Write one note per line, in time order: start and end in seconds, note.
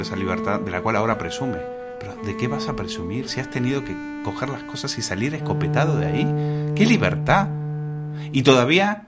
0.00 1.07 A3
1.09 2.16 B3
2.16 3.23 A3
3.26 5.35 D4
5.35 8.56 D3